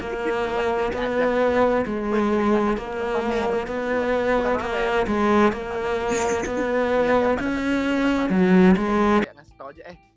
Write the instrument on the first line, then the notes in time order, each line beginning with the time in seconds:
cello
0.00 A#3
0.92 B3
1.86 G#3
2.77 A#3
3.67 B3
4.60 A#3
5.06 G#3
5.52 A#3
6.45 B3
7.38 C#4
8.29 F#3
8.77 G#3